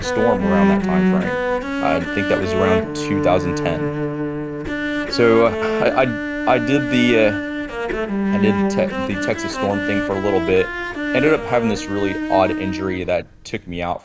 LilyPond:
\new Staff \with { instrumentName = "cello" } { \time 4/4 \tempo 4 = 148 b4 g4 fis4 b4 | cis'4 d'4 a4 d4~ | d2.~ d8 d'8~ | d'8 cis'4 a4 d'4.~ |
d'2. ais8 a8 | g2 c'8 d'8 e'8 c'8 | d'4 e'4 f'4 d'4 | ais4 dis'2. | }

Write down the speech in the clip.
Storm around that time frame. I think that was around 2010. So uh, I, I, I did the uh, I did te- the Texas Storm thing for a little bit. Ended up having this really odd injury that took me out